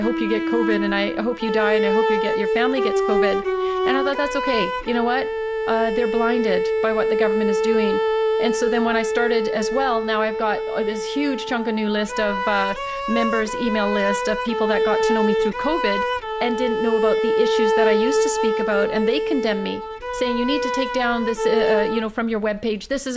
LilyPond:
\new Staff \with { instrumentName = "violin" } { \time 4/4 \tempo 4 = 87 e'2 a'2 | g'4 fis'4 b'4 a'4~ | a'1~ | a'1~ |
a'4. b'4 cis''4 b'8~ | b'4 a'4. b'4 a'8~ | a'1~ | a'4 b'2 a'4 | }